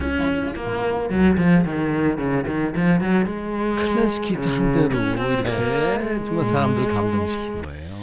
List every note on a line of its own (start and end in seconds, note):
0.00 0.54 C#4
0.55 1.09 A#3
1.09 1.36 F#3
1.37 1.64 F3
1.64 2.18 D#3
2.18 2.45 C#3
2.47 2.74 D#3
2.76 3.00 F3
3.00 3.25 F#3
3.25 4.34 G#3
4.36 4.90 C#3
4.93 5.17 C#4
5.17 5.44 C4
5.47 6.00 A#3
6.00 7.63 G#3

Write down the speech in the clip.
tout simplement. 클래식 기타 한 대로 이렇게 네. 정말 음. 사람들을 감동시킨 거예요.